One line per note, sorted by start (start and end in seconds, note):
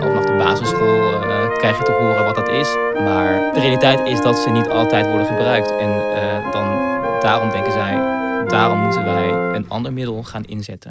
0.00 0.58 G3
0.00 0.62 D4
0.00 0.62 G4
0.00 0.60 A#4
0.61 1.22 F3
0.61 2.94 F4
0.61 1.20 A4
0.61 1.20 C5
1.21 1.79 A#3
1.21 1.79 A#4
1.21 1.49 D5
1.49 1.78 D#5
1.79 2.36 A3
1.79 2.37 C5
1.79 2.35 F5
2.35 2.94 A#3
2.35 3.54 A#4
2.35 2.93 D5
2.94 3.22 D#4
2.94 4.10 D#4
2.94 3.53 G5
3.22 3.51 D4
3.52 4.09 C4
3.52 4.12 C5
3.52 4.69 G#5
4.09 4.67 D4
4.09 4.66 F4
4.09 5.28 A#4
4.66 6.41 D#4
4.66 5.28 D#4
4.66 5.26 G5
5.26 6.45 G#3
5.26 6.44 C5
5.26 7.01 G#5
6.43 6.71 C#4
6.43 7.89 F4
6.43 7.87 C#5
6.71 7.00 C4
7.02 7.60 A#3
7.02 8.45 G5
7.60 7.89 G3
7.87 8.46 C4
7.87 8.47 E4
7.87 8.16 C5
8.19 8.77 A#4
8.45 9.62 F3
8.45 9.04 F4
8.45 9.62 F5
8.78 9.02 G4
9.02 9.62 C4
9.02 9.61 A4